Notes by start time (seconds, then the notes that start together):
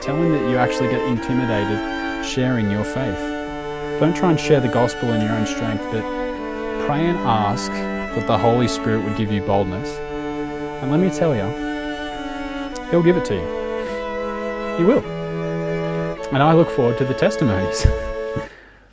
0.00 C4 D#4 G4 C5
0.61 A4
1.15 C#4 E4 A#4 G5
1.74 A4
2.30 D4 F#5
3.47 D3
4.64 D4
5.22 C#4
5.77 B3 B4
6.37 A3
6.93 G3 E5
8.08 A3 C#4 A4
9.25 D3 D4 F#5
11.56 D4
12.14 C#4
12.71 B3 B4
13.28 A3
13.86 G#3 E4 E5
15.00 E3 G#4 D5
16.16 A3 A4 C#5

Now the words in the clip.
Tell him that you actually get intimidated sharing your faith. Don't try and share the gospel in your own strength, but pray and ask that the Holy Spirit would give you boldness. And let me tell you, He'll give it to you. He will. And I look forward to the testimonies.